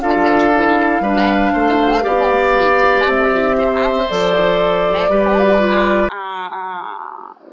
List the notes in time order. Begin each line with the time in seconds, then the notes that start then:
0.00 D4 F4 A4 F5
0.53 E4
1.00 G3 D4 B4
1.52 A3 C5
2.00 B3 G4 D5
3.05 C4 E5
3.57 C5
4.08 F3 A4 D5
5.08 G3 G4 B4
5.59 F4